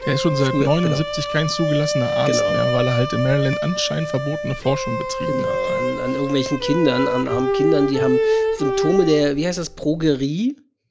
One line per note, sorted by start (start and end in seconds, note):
0.00 0.65 C5
0.65 4.61 D5
4.63 6.60 C5
6.60 7.26 B4
7.27 7.93 G4
7.93 8.58 A4
8.58 9.24 G4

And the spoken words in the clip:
Der ist schon seit früher, 79 genau. kein zugelassener Arzt genau. mehr, weil er halt in Maryland anscheinend verbotene Forschung betrieben genau, hat. Genau, an, an irgendwelchen Kindern, an armen Kindern, die haben Symptome der, wie heißt das, Progerie?